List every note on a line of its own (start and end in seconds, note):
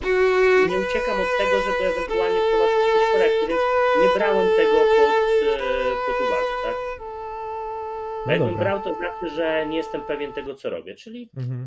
0.03 0.68 F#4
0.68 2.07 B4
2.08 3.48 A4
3.49 4.18 B4
4.18 5.58 A4
5.58 6.98 B4
6.98 10.47 A4